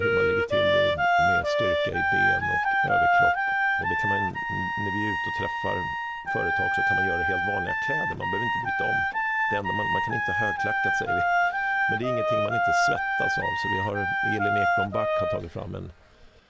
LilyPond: \new Staff \with { instrumentName = "clarinet" } { \time 4/4 \tempo 4 = 125 ais'4 d''4 f''4 d''4 | g''4 gis''8 g''8 f''4 g''4 | a''4 ais''2.~ | ais''4 g''2. |
a''4 ais''4 g''4 a''4 | ais''4 gis''4 g''4 f''4 | g''4 dis''4 f''4 g''4 | ais''4 g''4 f''4 dis''4 | }